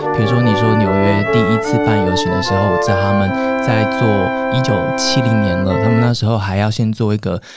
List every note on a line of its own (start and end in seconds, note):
0.00 0.41 A#3
0.00 0.20 D4
0.00 0.20 F#4
0.00 0.85 D5
0.20 0.41 C#4
0.20 0.40 G4
0.41 0.61 B3
0.41 1.23 D4
0.41 0.81 F#4
0.64 0.80 F#3
0.80 1.00 G3
0.80 1.23 B4
0.80 1.64 E5
1.00 1.20 E3
1.23 1.65 A3
1.23 1.63 C#4
1.23 2.45 A4
1.63 2.24 D4
1.63 2.26 D4
1.63 2.05 F#5
2.05 2.86 A5
2.24 2.47 C4
2.24 2.45 E4
2.45 2.67 A#3
2.45 3.26 F4
2.45 3.27 D5
2.67 2.86 A3
2.86 3.26 A#3
2.86 5.68 G5
3.26 6.10 C4
3.26 5.69 E4
3.26 6.10 C5
5.68 6.09 A4
5.68 6.09 E5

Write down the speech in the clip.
比如说，你说纽约第一次办游行的时候，我知道他们在做一九七零年了，他们那时候还要先做一个